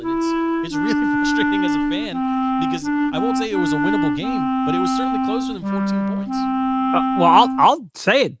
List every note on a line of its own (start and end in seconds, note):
0.00 0.69 E4
0.69 2.09 D4
2.09 2.79 C4
2.81 3.10 D4
3.10 3.45 C4
3.51 4.18 D4
4.18 5.58 C4
5.58 6.26 G3
6.26 7.66 C4